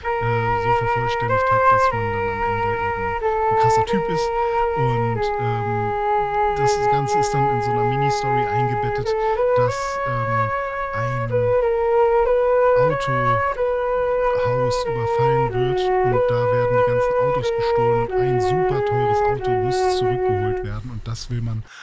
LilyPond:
\new Staff \with { instrumentName = "flute" } { \time 4/4 \tempo 4 = 93 ais'2 c''4 ais'4~ | ais'4 a'4 ais'2 | gis'1~ | gis'2 a'8 b'8 cis''4~ |
cis''4. b'8 ais'4 b'4 | cis''4 b'2 ais'4 | fis'4 b'2 ais'4 | fis'4 gis'4 fis'2 | }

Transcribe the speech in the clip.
äh, so vervollständigt hat, dass man dann am Ende eben ein krasser Typ ist. Und ähm, das Ganze ist dann in so einer Mini-Story eingebettet, dass ähm, ein Auto Haus überfallen wird und da werden die ganzen Autos gestohlen und ein super teures Auto muss zurückgeholt werden und das will man